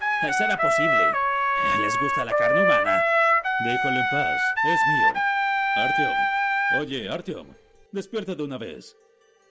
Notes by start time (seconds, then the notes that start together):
0.00 G#5
0.28 F#5
0.58 E5
1.13 C#5
2.30 D5
2.85 E5
3.43 F#5
4.56 A5
5.14 G5